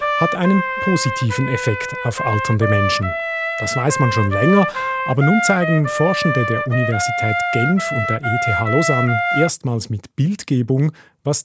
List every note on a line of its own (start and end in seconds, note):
0.00 0.41 D5
0.43 1.28 C5
1.28 2.15 B4
2.16 2.59 C5
2.60 3.02 D5
3.02 3.88 E5
3.88 4.30 C5
4.30 4.73 D5
4.74 5.17 C5
5.20 5.59 F5
5.59 5.81 D#5
5.84 6.70 D5
6.70 6.91 D#5
6.91 7.76 F5
7.76 8.19 E5
8.22 8.64 F5
8.64 9.07 E5
9.07 9.49 F5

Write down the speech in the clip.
hat einen positiven Effekt auf alternde Menschen. Das weiß man schon länger, aber nun zeigen Forschende der Universität Genf und der ETH Lausanne erstmals mit Bildgebung, was